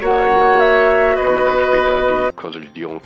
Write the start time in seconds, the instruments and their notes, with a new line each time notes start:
0.00 bassoon A#3, clarinet F#4, oboe C#5, flute F#5
0.59 flute E5
1.15 bassoon B3, oboe B4, flute D#5